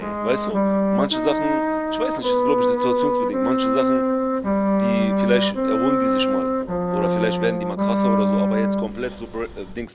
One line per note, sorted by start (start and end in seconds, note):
0.00 0.52 G#3
0.52 1.08 G3
1.10 2.21 D#4
2.21 3.31 B3
3.31 4.42 C4
4.43 5.54 G3
5.54 6.65 C4
6.67 7.76 F3
7.76 8.87 G3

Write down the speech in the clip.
Weißt du? Manche Sachen, ich weiß nicht, ist glaube ich situationsbedingt. Manche Sachen, die vielleicht erholen die sich mal. Oder vielleicht werden die mal krasser oder so, aber jetzt komplett so Bre äh, Dings